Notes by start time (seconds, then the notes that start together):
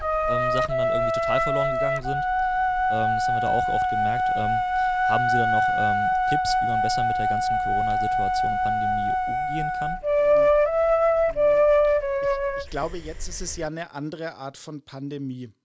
0.00 D#5
0.68 E5
2.02 F#5
10.02 D5
10.65 E5
11.35 D5
12.00 C#5